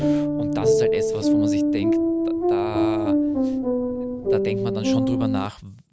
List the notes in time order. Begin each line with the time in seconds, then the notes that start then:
0.00 D4
0.61 A3
1.21 D4
1.81 E4
2.41 F4
2.74 E4
3.04 D4
3.34 C4
3.63 B3
4.24 G3
4.83 C4